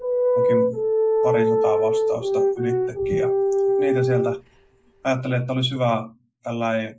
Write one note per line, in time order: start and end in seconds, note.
0.00 0.73 B4
0.73 2.19 A4
2.20 2.54 G4
2.54 2.91 F#4
2.94 4.41 G4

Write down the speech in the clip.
ainakin parisataa vastausta ylittekin. Ja niitä sieltä ajattelin, että olisi hyvä tällä